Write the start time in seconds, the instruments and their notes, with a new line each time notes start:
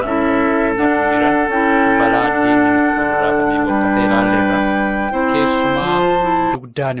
0.00 bassoon C#4, clarinet E4, oboe A4, flute E5
0.76 clarinet D4, bassoon D4, flute F#5
1.48 bassoon C#4, clarinet E4, flute G5
2.20 bassoon D4, clarinet D4, flute F#5
2.95 bassoon D3
3.67 bassoon G3, oboe B4, flute G5
5.11 bassoon C4, clarinet E4, oboe C5
5.80 bassoon F3, clarinet F4, flute A5
6.22 clarinet E4